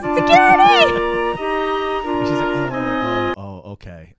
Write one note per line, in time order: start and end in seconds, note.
0.00 0.67 D4
0.00 1.35 F4
0.00 1.35 D5
0.00 0.67 A5
0.67 1.34 A#3
0.67 2.70 A#5
1.35 2.03 D#4
1.35 2.04 G4
1.35 2.02 D#5
2.03 2.70 D4
2.03 2.70 F4
2.03 2.70 A#4
2.70 3.34 C4
2.70 3.02 D#4
2.70 3.34 D#5
2.70 3.34 G#5
3.02 3.34 F4